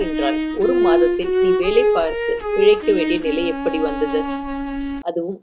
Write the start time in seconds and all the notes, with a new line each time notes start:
0.00 D#4
0.60 F4
1.22 F#4
1.62 G#4
2.03 A#4
2.40 G#4
2.81 D#4
3.23 C#4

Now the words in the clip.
என்றால் ஒரு மாதத்தில் நீ வேலை பார்த்து பிழைக்க வேண்டிய நிலை எப்படி வந்தது? அதுவும்